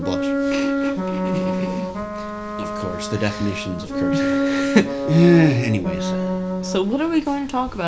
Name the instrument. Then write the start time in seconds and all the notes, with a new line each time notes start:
bassoon
0.00 C#4
0.95 F#3
1.93 G#3
3.88 C#4
4.83 C#3
5.82 F#3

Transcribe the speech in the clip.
blush. Of course, the definitions of cursing. Eh, anyways, So what are we going to talk about